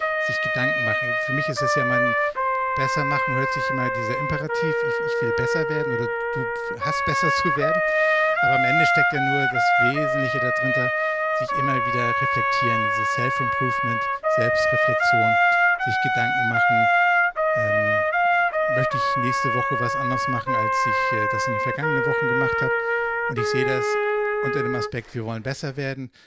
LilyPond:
\new Staff \with { instrumentName = "trumpet" } { \time 4/4 \tempo 4 = 77 dis''2 d''4 c''4~ | c''4.~ c''16 ais'2~ ais'16~ | ais'8. cis''4 dis''4 f''4 fis''16~ | fis''16 f''8 dis''2 cis''4~ cis''16~ |
cis''2~ cis''16 dis''4 f''8.~ | f''16 fis''4 f''4 dis''4 f''8 dis''16~ | dis''16 cis''2 c''4.~ c''16 | ais'2 gis'2 | }